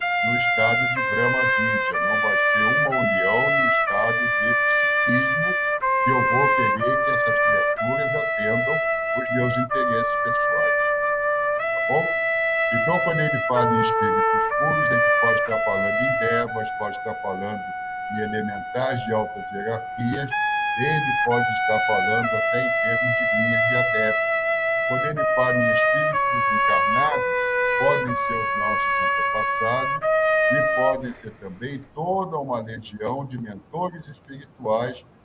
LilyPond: \new Staff \with { instrumentName = "trumpet" } { \time 4/4 \tempo 4 = 62 f''4 c''4 d''4 e''4 | d''2 c''4 d''4 | e''2 d''2 | e''2 a'4 d''4 |
e''4 fis''2.~ | fis''4 gis''4 fis''4 e''4~ | e''2 dis''4 cis''4 | b'4 cis''2 dis''4 | }